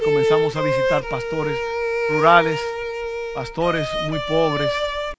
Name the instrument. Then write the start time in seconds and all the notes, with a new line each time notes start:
violin
0.00 A4
0.54 C5
1.01 A#4
3.61 D#5
4.11 D5